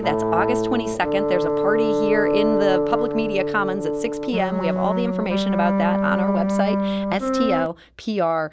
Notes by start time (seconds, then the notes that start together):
0.00 A2
1.00 D3
4.31 F#3
5.28 G3
7.18 C4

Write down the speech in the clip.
That's August 22nd. There's a party here in the Public Media Commons at 6 p.m. We have all the information about that on our website, stlpr.org.